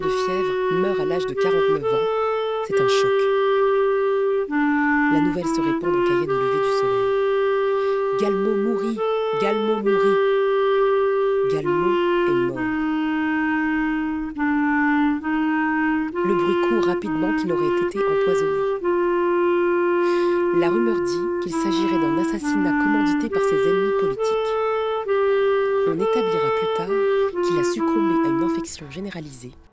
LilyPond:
\new Staff \with { instrumentName = "clarinet" } { \time 4/4 \tempo 4 = 67 fis'4. g'8 a'4 g'4~ | g'4 d'4 e'8 f'8 g'4~ | g'2 a'4 g'4~ | g'4 f'4 dis'2 |
d'4 dis'4 f'4 dis'8 f'8 | g'4 f'2. | e'4 d'4 g'4 a'4 | g'4 a'4 g'8 f'8 e'4 | }